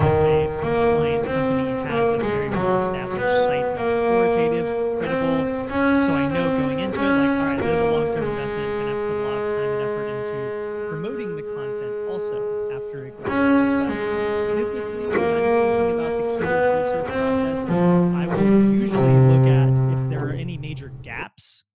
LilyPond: \new Staff \with { instrumentName = "double bass" } { \time 4/4 \tempo 4 = 95 dis4 ais4 c'4 ais8 gis8 | fis4 b4 ais2 | c'4 cis'4 c'4 cis'4 | ais4 gis2.~ |
gis1~ | gis4 cis'4 gis2 | ais2 b4 c'4 | f4 g4 c2 | }